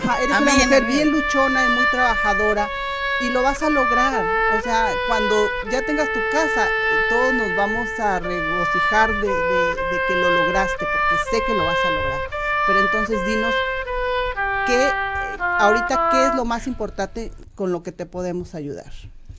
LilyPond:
\new Staff \with { instrumentName = "oboe" } { \time 4/4 \tempo 4 = 117 cis''2 d''2~ | d''4 cis''2 d''4 | a'4 b'2 a'4~ | a'1 |
d''2 b'4 c''4~ | c''4 d''4 c''2 | d''4. c''4. b'4 | g'2 f'4 e'4 | }